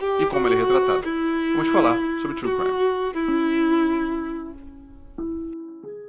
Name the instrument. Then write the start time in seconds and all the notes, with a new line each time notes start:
violin
0.00 G4
0.33 F#4
1.04 E4
2.45 F#4
3.13 E4